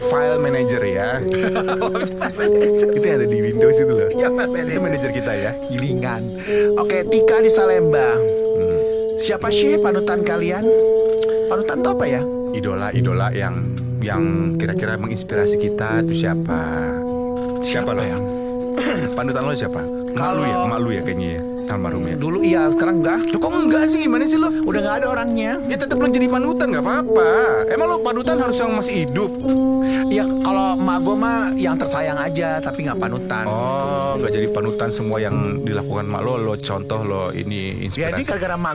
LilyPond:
\new Staff \with { instrumentName = "tuba" } { \time 4/4 \tempo 4 = 51 b4 fis4 gis4 a8 b8 | cis'4 fis8 gis8 a2 | gis4 a4 b4 b,4 | e8 fis8 gis8 e8 b2~ |
b2. e'4 | dis'4 cis'4 b4 a4 | b4 c'2 cis'4 | fis4 gis4 cis2 | }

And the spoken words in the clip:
file manager ya. itu yang ada di Windows itu loh. File manager. itu manajer kita ya. Gilingan Oke Tika di Salemba Hmm. Siapa sih panutan kalian? Panutan tuh apa ya? Idola-idola yang yang kira-kira menginspirasi kita itu siapa? Siapa, lo? ya? Panutan lo siapa? Mak lu ya, mak lu ya kayaknya ya. Almarhum ya. Dulu iya sekarang enggak Loh, kok enggak sih gimana sih lo? Udah nggak ada orangnya Ya tetap lo jadi panutan nggak apa-apa. Emang lo panutan harus yang masih hidup. Ya kalau emak gue mah yang tersayang aja Tapi nggak panutan Oh, nggak jadi panutan semua yang dilakukan mak lo, lo contoh lo ini Jadi inspirasi. gara-gara emak